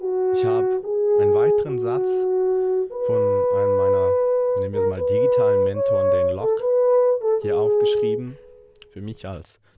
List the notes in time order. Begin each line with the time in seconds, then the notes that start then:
0.00 F#4
0.83 G#4
1.66 F#4
2.90 B4
4.73 A#4
4.97 B4
5.73 C#5
6.40 A4
6.59 B4
7.20 A4
7.40 G#4